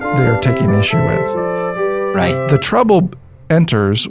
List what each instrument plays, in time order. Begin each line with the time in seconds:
0.00 tuba D4, trombone F4, horn A4, trumpet F5
0.23 tuba B3, trombone D4, horn G4
0.41 tuba C4, trombone E4, trumpet E5
0.66 tuba B3, trumpet D5
0.86 tuba A3, trombone A4, horn C5, trumpet E5
1.10 tuba G3
1.33 tuba F3, trumpet D5
1.75 tuba G3, trombone G4, horn B4
2.18 tuba C3, horn C5, trumpet E5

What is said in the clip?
they are taking issue with. Right. The trouble enters